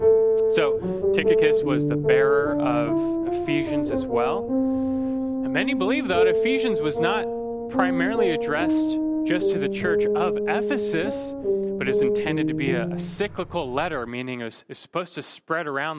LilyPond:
\new Staff \with { instrumentName = "tuba" } { \time 4/4 \tempo 4 = 147 a2 fis8 g8 a4 | d4 a4 d'4 e'4 | f'8 e'8 d'8 c'8 ais4 c'4~ | c'2. a4~ |
a4 ais2 c'4 | ais4 dis'2 g4 | gis2. cis'4 | g4 gis4 dis4 f4 | }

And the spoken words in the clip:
So, Tychicus was the bearer of Ephesians as well. And many believe, that Ephesians was not primarily addressed just to the church of Ephesus, but is intended to be a, a cyclical letter, meaning it's supposed to spread around